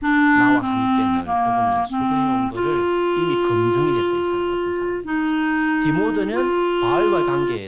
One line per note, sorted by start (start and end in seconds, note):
0.01 0.61 D4
0.61 1.24 C4
1.25 1.89 A#3
1.89 2.52 C4
2.53 5.04 F4
5.04 6.30 D#4
6.32 7.58 F4